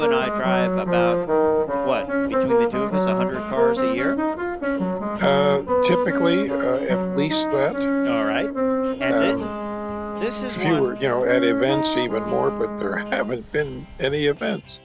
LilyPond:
\new Staff \with { instrumentName = "bassoon" } { \time 4/4 \tempo 4 = 144 ais8 gis8 fis4 f4 dis4 | cis4 cis'8 c'8 ais8 gis8 fis4 | gis8 ais8 c'8 cis'8 dis'8 f'8 cis'8 fis8 | gis8 fis4 b4 cis'4 cis8~ |
cis8 fis4 dis'4 cis'4.~ | cis'8 c'4 cis'4 gis4.~ | gis2. cis'4 | dis'4 gis2. | }